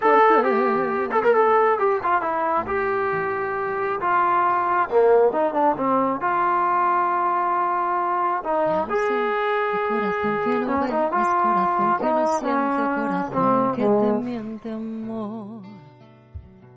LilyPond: \new Staff \with { instrumentName = "trombone" } { \time 4/4 \tempo 4 = 135 a'4 g'4. a'16 ais'16 a'4 | g'8 f'8 e'4 g'2~ | g'4 f'2 ais4 | dis'8 d'8 c'4 f'2~ |
f'2. dis'4 | gis'1 | cis'8 dis'8 f'2 dis'4 | cis'2 c'4 gis4 | }